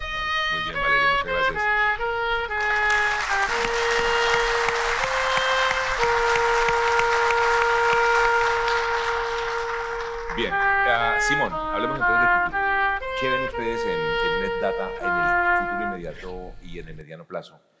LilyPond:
\new Staff \with { instrumentName = "oboe" } { \time 4/4 \tempo 4 = 120 dis''4. cis''4 c''8 gis'4 | ais'4 gis'4. g'8 ais'4~ | ais'2 c''2 | ais'1~ |
ais'1~ | ais'4 g'4 gis'4 dis'4 | f'4 g'4 c''4 ais'4~ | ais'2 f'2 | }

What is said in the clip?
Vale, muy bien Valeria, muchas gracias. Bien, uh, Simón, hablemos entonces del futuro. ¿Qué ven ustedes en, en NetData en el futuro inmediato y en el mediano plazo